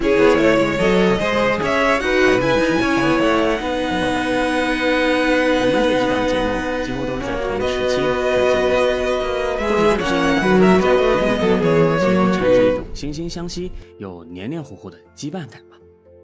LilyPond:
<<
  \new Staff \with { instrumentName = "violin" } { \time 4/4 \tempo 4 = 150 cis''2 dis''2 | e''4 fis''4 gis''2 | fis''1~ | fis''1~ |
fis''2. dis''4~ | dis''1 | e''4 fis''4. e''8 dis''4~ | dis''4 cis''2 b'4 | }
  \new Staff \with { instrumentName = "violin" } { \time 4/4 gis'4 cis''2 c''4 | cis''4 b'2 cis''4~ | cis''4 b'2.~ | b'1~ |
b'2 cis''4 b'4~ | b'1~ | b'4 cis''4 b'8 ais'8 b'4~ | b'8 a'8 gis'4 fis'2 | }
  \new Staff \with { instrumentName = "viola" } { \time 4/4 e'2 a'4 gis'4~ | gis'4 fis'4 e'2~ | e'4 dis'2.~ | dis'1~ |
dis'2 cis'8 fis'4.~ | fis'1 | gis'4 cis'4 fis'2 | b2 ais4 dis'4 | }
  \new Staff \with { instrumentName = "cello" } { \time 4/4 cis'8 b8 a8 gis8 fis4 gis4 | cis'4 dis'4 e'8 dis'8 cis'8 b8 | a4 b2.~ | b1~ |
b2 ais4 b4~ | b2. ais4 | gis4 ais4 fis4 b8 a8 | gis8 fis8 e4 fis4 b,4 | }
>>